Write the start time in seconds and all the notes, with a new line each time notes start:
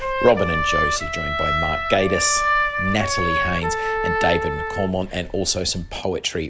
0.00 C5
0.36 D5
0.99 E5
1.98 D5
2.98 C#5
3.62 A4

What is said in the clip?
Robin and Josie, joined by Mark Gatiss, Natalie Haynes, and David McAlmont, and also some poetry